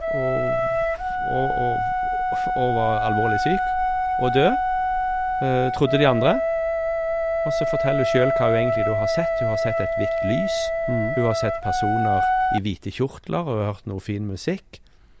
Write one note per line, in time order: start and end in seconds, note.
0.00 0.97 E5
0.97 5.81 F#5
5.83 11.61 E5
11.61 12.58 F#5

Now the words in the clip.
og, og, og, og var alvorlig syk og død. Eh, trodde de andre. Og så forteller hun sjøl hva hun egentlig har sett. Hun har sett et hvitt lys. Mm. Hun har sett personer i hvite kjortler og hørt noe fin musikk.